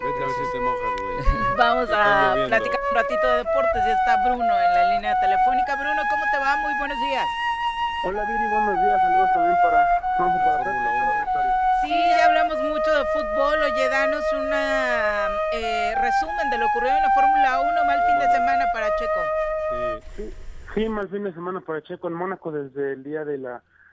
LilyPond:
\new Staff \with { instrumentName = "flute" } { \time 4/4 \tempo 4 = 96 b'2 cis''8 dis''16 e''16 dis''4 | cis''4 dis''8 e''8 fis''4 f''4 | fis''4 gis''2 ais''4~ | ais''4 gis''4 fis''4 f''4 |
fis''4 gis''4 fis''4 f''4 | dis''1~ | dis''4 f''8 g''8 gis''4 g''4 | f''2 dis''2 | }